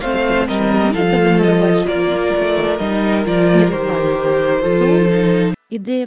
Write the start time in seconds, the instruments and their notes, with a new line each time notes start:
0.00 cello A3, viola C4, violin C5 F5
0.47 cello G3, violin A#4 D#5
0.93 cello F3, viola F4, violin A4 F5
1.42 violin D#5
1.86 cello A#3, violin A#4 D5
2.35 cello A3
2.77 cello G3, viola D#4, violin D#5
3.25 cello F3, viola F4, violin D5
3.70 cello D#3, viola G4, violin C5
4.61 cello F3, viola F4, violin A4
5.09 viola D#4